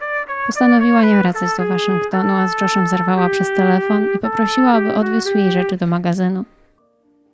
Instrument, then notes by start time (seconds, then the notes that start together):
trumpet
0.00 D5
0.27 C#5
0.55 D5
0.79 C#5
1.02 B4
1.34 A4
1.59 G#4
2.12 A4
3.17 G4
4.23 A4
4.73 G4
5.00 F#4
5.25 G4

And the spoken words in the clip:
Postanowiła nie wracać do Waszyngtonu, a z Joshem zerwała przez telefon i poprosiła, aby odwiózł jej rzeczy do magazynu.